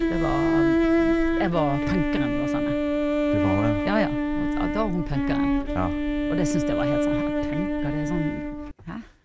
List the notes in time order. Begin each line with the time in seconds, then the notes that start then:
0.00 E4
1.53 D4
5.13 C#4
5.66 D4